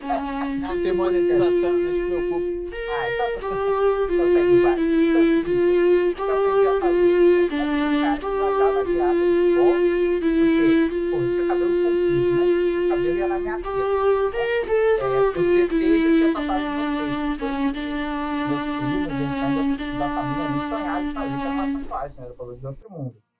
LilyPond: \new Staff \with { instrumentName = "viola" } { \time 4/4 \tempo 4 = 88 cis'4 f'2. | ais'4 g'4 f'4 e'4 | f'4 g'4 f'4 d'4 | g'4 f'2 e'4 |
f'1 | g'4 ais'8 a'8 g'8 f'8 e'4 | d'4. cis'8 d'2 | cis'4 d'2 cis'4 | }